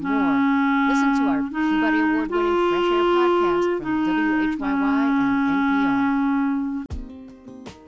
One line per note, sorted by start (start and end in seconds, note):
0.00 1.51 C#4
1.51 2.27 D#4
2.29 3.81 F4
3.81 4.57 D#4
4.57 6.85 C#4